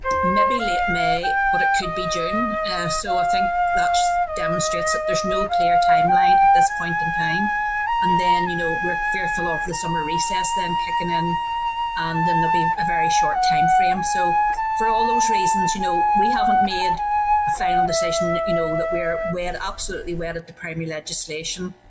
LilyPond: \new Staff \with { instrumentName = "flute" } { \time 4/4 \tempo 4 = 99 c''4 f''4 g''4 dis''4~ | dis''4 f''2 dis''4~ | dis''4 f''4 g''4 gis''4~ | gis''4 ais''4 gis''2 |
ais''1 | a''4 gis''4 fis''4 gis''4 | a''2 gis''4 fis''8 gis''16 a''16 | gis''4 fis''8 e''2~ e''8 | }